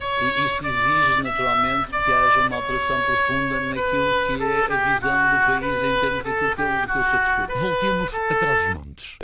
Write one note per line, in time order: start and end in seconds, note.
0.00 0.62 C#5
0.63 1.23 D5
1.23 1.86 E5
1.92 2.51 D5
2.51 3.75 C#5
3.75 4.38 B4
4.39 4.69 A4
4.69 5.00 G4
5.01 5.61 F#4
5.61 6.23 B4
6.24 6.55 A4
6.57 6.87 G4
6.87 7.48 F#4
7.48 8.11 B4
8.12 8.74 A4